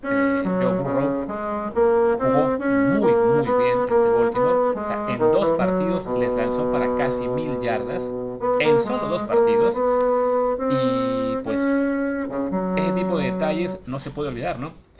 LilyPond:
\new Staff \with { instrumentName = "bassoon" } { \time 4/4 \tempo 4 = 139 cis'4 fis4 cis4 gis4 | ais4 c'4 cis'4 ais4 | b4 ais4 b4 gis4 | dis8 e8 fis4 b,2~ |
b,2.~ b,8 b8 | ais8 gis4 ais4 b4.~ | b8 c'2 cis'4.~ | cis'8 cis8 fis2. | }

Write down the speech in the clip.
eh, Joe Burrow jugó muy, muy bien ante Baltimore. O sea, en dos partidos les lanzó para casi mil yardas. En solo dos partidos. Y pues ese tipo de detalles no se puede olvidar, ¿no? O